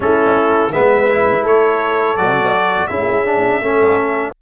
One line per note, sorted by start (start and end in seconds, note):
0.00 0.70 A3
0.00 0.70 C#4
0.00 0.72 E4
0.00 0.72 A4
0.72 1.44 G#3
0.72 1.09 B3
0.72 1.43 B4
0.72 1.44 E5
1.10 2.17 E4
1.43 2.16 A3
1.43 2.88 A4
1.43 2.17 C#5
2.16 2.88 F#3
2.16 2.89 F#4
2.16 2.87 D5
2.87 3.61 C#4
2.87 3.25 E4
2.87 3.61 G#4
2.87 4.31 E5
3.25 3.61 D4
3.61 4.32 A3
3.61 4.32 C#4
3.61 4.32 A4